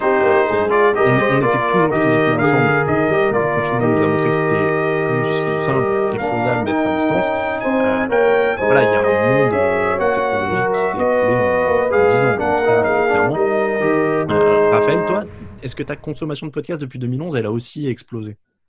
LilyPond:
<<
  \new Staff \with { instrumentName = "trumpet" } { \time 4/4 \tempo 4 = 126 c''4. d''8 dis''4 d''4 | dis''4 f''4 dis''4 d''4 | dis''1~ | dis''4 f''4 g''2 |
gis''4 g''4 gis''4 dis''4 | e''4 fis''4. e''8 dis''4~ | dis''4 f''4 fis''4 f''4 | dis''2 c''2 | }
  \new Staff \with { instrumentName = "horn" } { \time 4/4 g'4 gis'4 ais'8 c''8 ais'4~ | ais'1~ | ais'1~ | ais'1 |
c''4 cis''4 c''2 | cis''2 ais'4 b'4~ | b'2 ais'4 gis'4 | ais'2 gis'2 | }
  \new Staff \with { instrumentName = "trombone" } { \time 4/4 dis'4. f'8 g'4 f'4 | g'4 gis'4. g'8 f'4 | g'1~ | g'4 d'4 dis'2~ |
dis'4 ais'4 dis'4 gis'4~ | gis'4 fis'2.~ | fis'4 gis'4 d'8 dis'4 d'8 | dis'4 g'4 dis'2 | }
  \new Staff \with { instrumentName = "tuba" } { \time 4/4 c'8 ais8 gis4 g8 gis8 ais4 | dis4 d4 dis8 g8 ais4 | dis1 | g4 ais4 dis'4 cis'4 |
c'4 ais4 gis2 | cis'4 ais4 fis4 b4~ | b8 ais8 gis4 ais2 | g4 dis4 gis2 | }
>>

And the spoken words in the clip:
on, on, était toujours physiquement ensemble. Le confinement nous a montré que c'était plus simple et faisable d'être à distance. voilà, il y a un monde technologique qui s'est écoulé en, en 10 ans. Donc ça, clairement. Raphaël, toi, est-ce que ta consommation de podcast depuis 2011, elle a aussi explosé?